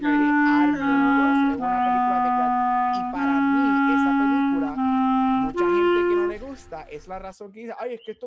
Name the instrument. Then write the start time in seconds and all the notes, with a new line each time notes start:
clarinet
0.00 D4
0.77 C#4
1.58 B3
3.14 C#4
4.73 C4
5.54 F4